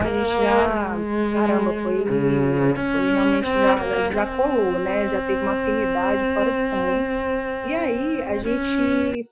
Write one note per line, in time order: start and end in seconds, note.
0.02 0.69 A#3
0.69 2.07 G#3
2.08 2.76 C#3
2.76 3.43 C#4
3.43 3.77 C4
3.77 4.12 A#3
4.13 8.44 C4
8.44 9.13 C#4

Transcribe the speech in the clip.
a gente já caramba, foi, foi realmente já, já, já colou, né? Já teve uma afinidade fora do comum. E aí a gente